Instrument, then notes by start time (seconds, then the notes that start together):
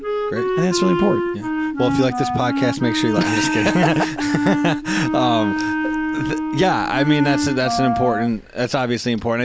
clarinet
0.00 G#4
0.33 F#4
0.67 F4
1.39 D#4
1.73 C#4
2.07 B3
2.41 C#4
2.77 D#4
4.14 D4
4.81 D#4
6.90 D4
7.60 A#3